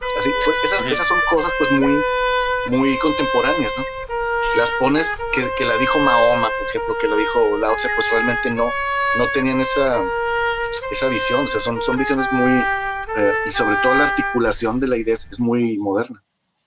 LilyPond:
\new Staff \with { instrumentName = "oboe" } { \time 4/4 \tempo 4 = 133 b'2 d''4 c''4 | b'2 c''2~ | c''4 ais'2 gis'8 ais'8 | c''2. ais'4~ |
ais'4 gis'2 cis''4~ | cis''4 c''4 ais'2 | c''2 ais'8 gis'8 g'4~ | g'4 a'4 g'2 | }